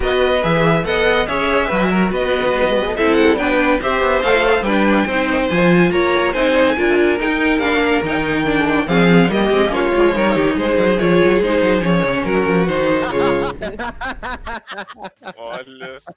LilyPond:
<<
  \new Staff \with { instrumentName = "violin" } { \time 4/4 \tempo 4 = 142 dis''4 e''4 fis''4 e''4~ | e''4 dis''2 e''8 fis''8 | g''4 e''4 f''4 g''4~ | g''4 gis''4 ais''4 gis''4~ |
gis''4 g''4 f''4 g''4~ | g''4 f''4 dis''4 cis''4~ | cis''4 c''4 cis''4 c''4 | cis''4 ais'4 c''4 cis''4 | }
  \new Staff \with { instrumentName = "violin" } { \time 4/4 b'2 dis''4 cis''4 | b'8 ais'8 b'2 a'4 | b'4 c''2 b'4 | c''2 cis''4 c''4 |
ais'1~ | ais'4 gis'4 g'4 f'4 | ais'8 g'8 gis'2.~ | gis'4 fis'2 f'4 | }
  \new Staff \with { instrumentName = "viola" } { \time 4/4 fis'4 gis'4 a'4 gis'4 | fis'2. e'4 | d'4 g'4 a'4 d'4 | dis'4 f'2 dis'4 |
f'4 dis'4 d'4 dis'4 | d'4 c'4 ais8 c'8 cis'8 f'8 | dis'2 f'4 dis'4 | cis'2 dis'4 gis4 | }
  \new Staff \with { instrumentName = "cello" } { \time 4/4 b4 e4 b4 cis'4 | fis4 b2 c'4 | b4 c'8 b8 a4 g4 | c'4 f4 ais4 c'4 |
d'4 dis'4 ais4 dis4~ | dis4 f4 g8 gis8 ais8 gis8 | g8 dis8 gis8 fis8 f8 fis8 gis8 fis8 | f8 cis8 fis8 f8 dis4 cis4 | }
>>